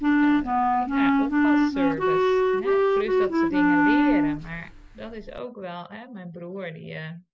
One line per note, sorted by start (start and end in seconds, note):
0.00 0.43 D4
0.43 0.86 B3
0.86 1.29 C#4
1.29 1.71 D4
1.71 1.93 C#4
1.97 2.62 F#4
2.62 3.05 G4
3.05 3.27 F#4
3.28 3.50 E4
3.50 4.38 D4